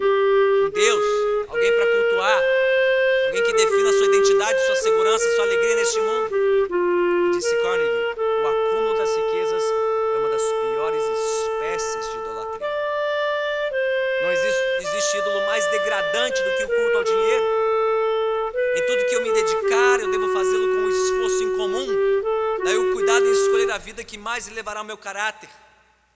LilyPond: \new Staff \with { instrumentName = "clarinet" } { \time 4/4 \tempo 4 = 81 g'4 gis'4 ais'4 c''4~ | c''8 ais'16 a'16 g'4 c''8 a'8 ais'4 | a'8 g'8 f'4 ais'4 a'4~ | a'1~ |
a'4 d''4. c''4. | d''2 c''8 ais'8 a'4~ | a'4 b'4 a'8 g'8 fis'4~ | fis'4. g'8 a'8 fis'8 g'4 | }